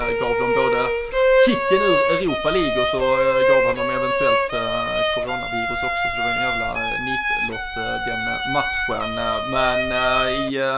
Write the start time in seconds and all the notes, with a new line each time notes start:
0.00 A#4
1.11 C5
1.48 C#5
2.27 D#5
2.99 C5
3.75 C#5
4.49 D#5
5.27 F5
6.75 G#5
7.52 F#5
9.00 D#5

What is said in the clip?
gav dem både kicken ur Europa League och så eh, gav han dem eventuellt eh, coronavirus också så det var en jävla eh, nitlott den matchen. Men i